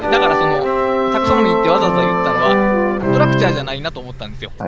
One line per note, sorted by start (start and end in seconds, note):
0.00 0.62 B3
0.00 0.59 D4
0.00 1.21 G4
0.00 0.61 D5
0.62 1.21 C4
0.62 2.40 C4
0.62 1.81 E5
1.21 1.80 A3
1.21 2.40 A4
1.80 2.39 F3
1.80 3.00 D5
2.40 3.01 G3
2.40 2.99 B3
2.40 2.69 G4
2.69 2.99 F4
2.99 3.61 C3
2.99 3.60 G3
2.99 3.59 E4
2.99 3.61 C5